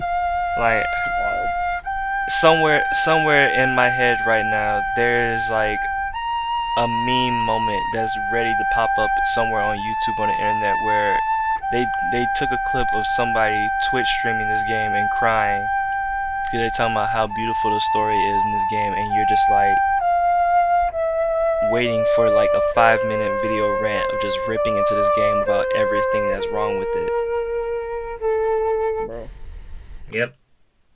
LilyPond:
\new Staff \with { instrumentName = "flute" } { \time 4/4 \tempo 4 = 66 f''2 g''2~ | g''2~ g''8. ais''4~ ais''16~ | ais''8. g''2 a''4~ a''16~ | a''8. g''2.~ g''16~ |
g''2. a''4~ | a''4 g''4 f''4 e''4 | d''4 c''2 d''4 | c''4 ais'2 a'4 | }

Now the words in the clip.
like It's wild. Somewhere somewhere in my head right now there is like a meme moment that's ready to pop up somewhere on YouTube on the internet where they they took a clip of somebody Twitch streaming this game and crying because they're talking about how beautiful the story is in this game and you're just like waiting for like a five minute video rant of just ripping into this game about everything that's wrong with it. Bro, Yep.